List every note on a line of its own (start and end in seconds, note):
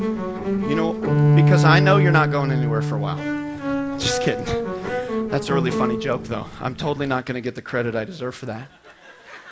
0.00 0.16 A3
0.16 0.37 F#3
0.43 0.61 G3
0.61 1.04 A3
1.06 3.17 D3
3.17 3.59 D4
3.59 4.01 C#4
4.02 4.44 B3
4.44 4.64 A#3
4.64 4.85 F#3
4.87 5.08 B3
5.08 5.28 A3
5.28 5.48 G#3
5.48 5.69 E3
5.71 6.13 A3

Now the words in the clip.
You know, because I know you're not going anywhere for a while. Just kidding. That's a really funny joke, though. I'm totally not going to get the credit I deserve for that.